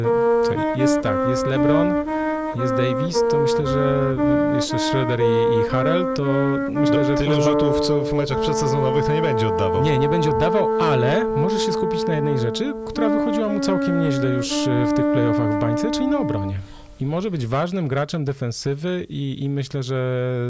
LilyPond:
\new Staff \with { instrumentName = "bassoon" } { \time 4/4 \tempo 4 = 116 ais4 dis'8 d'8 c'4 d'4 | dis'4 c'4 ais4 c'4 | d'4 dis'4 ais4 c'4 | cis'4 d'4 d2 |
a1~ | a1~ | a4 d'4 cis'2 | d'1 | }